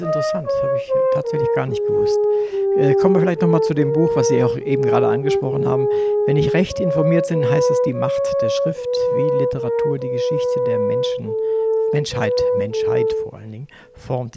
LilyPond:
\new Staff \with { instrumentName = "horn" } { \time 4/4 \tempo 4 = 144 dis''4 cis''4 c''4 ais'4 | gis'2 g'2 | a'4 ais'2 gis'4~ | gis'8 g'8 gis'2. |
cis''4. b'4. cis''4~ | cis''4 b'2 ais'4 | b'2. a'4~ | a'4 b'4. a'4. | }